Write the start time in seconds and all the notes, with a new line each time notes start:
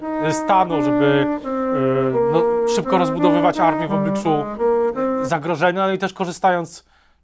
0.00 D#4
0.69 D4
1.43 C4
2.12 A#3
2.83 C4
3.17 D4
3.55 D#4
3.88 G3
4.22 G#3
4.57 A#3
4.94 C4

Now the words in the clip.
y, stanu, żeby yy, no, szybko rozbudowywać armię w obliczu y, zagrożenia, no i też korzystając